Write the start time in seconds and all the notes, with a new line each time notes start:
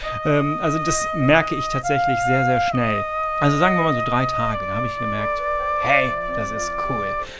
0.02 D#5
1.83 F5
2.72 D#5
4.52 D5